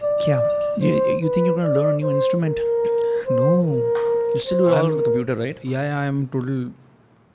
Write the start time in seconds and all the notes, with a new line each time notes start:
0.00 D5
0.81 C5
1.21 B4
1.62 D5
2.00 C5
2.43 A#4
3.24 C5
3.63 A#4
4.45 C5
4.86 A#4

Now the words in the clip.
क्या? You think you can learn a new instrument no you still do all on the computer right या I am total